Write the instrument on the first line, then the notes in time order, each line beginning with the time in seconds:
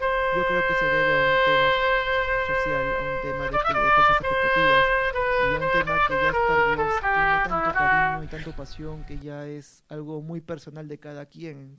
oboe
0.00 C5
3.52 D5
3.63 E5
3.73 D5
4.23 C5
5.13 B4
5.60 C5
5.86 D5
6.09 C5
6.32 A#4
6.77 A4
7.02 G4
7.49 E4
7.74 F#4